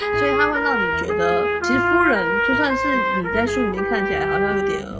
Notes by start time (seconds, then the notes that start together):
0.00 G#4
0.53 A#4
1.08 G#4
1.61 F4
2.14 A#4
2.69 C5
3.23 A#4
3.46 G#4
3.76 G4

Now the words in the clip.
所以它会让你觉得，其实夫人就算是你在书里面看起来好像有点